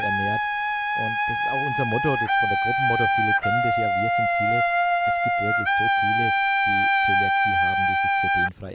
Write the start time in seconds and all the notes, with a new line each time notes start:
0.00 G#5
2.27 G5
3.42 F5
5.65 G5